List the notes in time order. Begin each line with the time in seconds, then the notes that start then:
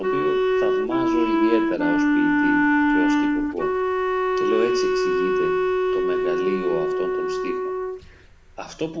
0.00 F#4
0.87 E4
1.76 D4
3.57 F#4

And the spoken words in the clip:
οποίο θαυμάζω ιδιαίτερα ως ποιητή και ως στιχουργό. Και λέω έτσι εξηγείται το μεγαλείο αυτών των στίχων. Αυτό που